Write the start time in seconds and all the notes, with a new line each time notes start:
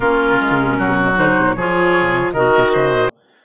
0.00 A#3 C#4 F4 A#4
0.40 G#3
0.78 F#3 F#4
1.15 D#4 C5
1.53 F3 F4 G#4 C#5
2.31 D#3 F#4 A#4 D#5
2.72 C5